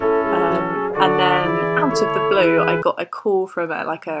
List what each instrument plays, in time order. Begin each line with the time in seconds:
0.00 tuba A3, trombone C#4, horn E4, trumpet A4
0.24 tuba G#3
0.48 tuba F#3, horn F#4
0.71 horn G#4
0.93 tuba D3, trombone F#4, horn A4, trumpet D5
1.41 tuba E3, trombone E4, horn G#4
1.88 tuba A3, horn A4, trumpet C#5
2.35 tuba E3, horn G#4, trumpet B4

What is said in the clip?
Um, and then out of the blue, I got a call from a, like a